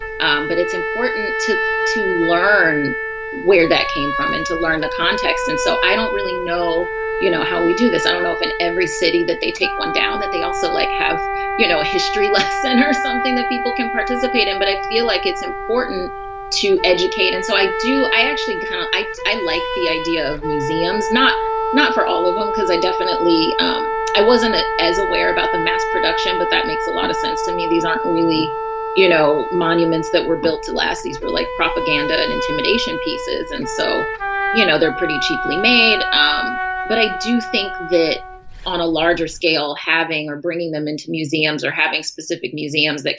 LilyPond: \new Staff \with { instrumentName = "oboe" } { \time 4/4 \tempo 4 = 50 a'2. cis''4 | b'4. a'2~ a'8 | g'1~ | g'2 a'2 |
b'4 a'2.~ | a'1~ | a'2 b'2 | a'8 g'8 fis'2. | }